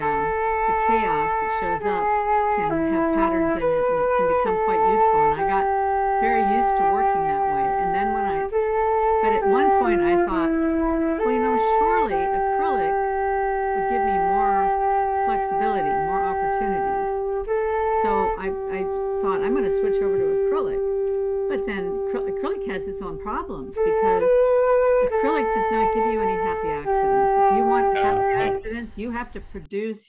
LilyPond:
\new Staff \with { instrumentName = "flute" } { \time 4/4 \tempo 4 = 67 a'2 gis'4 e'4 | b'4 a'4 g'2~ | g'4. a'4 g'8 f'8 e'8~ | e'8 a'4 g'2~ g'8~ |
g'2.~ g'8 a'8~ | a'8 g'2.~ g'8~ | g'2~ g'8 a'8 b'4 | a'2 g'2 | }